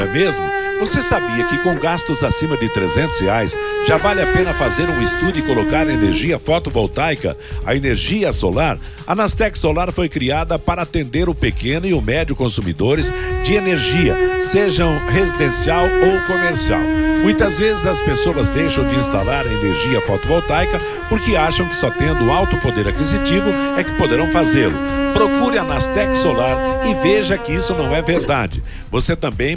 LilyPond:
\new Staff \with { instrumentName = "cello" } { \time 4/4 \tempo 4 = 68 g'4 f'4 ais'2 | gis'8 fis'8 f'4 dis'4 gis'4~ | gis'1~ | gis'2~ gis'8. fis'4~ fis'16~ |
fis'8. f'4 fis'8 f'8 dis'4 gis'16~ | gis'8. cis'4 ais'4 gis'4 f'16~ | f'2 cis'4 dis'4 | cis'4 c'2 ais4 | }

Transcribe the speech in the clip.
é mesmo? Você sabia que com gastos acima de 300 reais já vale a pena fazer um estudo e colocar energia fotovoltaica, a energia solar? a Nastec Solar foi criada para atender o pequeno e o médio consumidores de energia, sejam residencial ou comercial. Muitas vezes as pessoas deixam de instalar a energia fotovoltaica porque acham que só tendo alto poder aquisitivo é que poderão fazê-lo. Procure a Nastec Solar e veja que isso não é verdade. Você também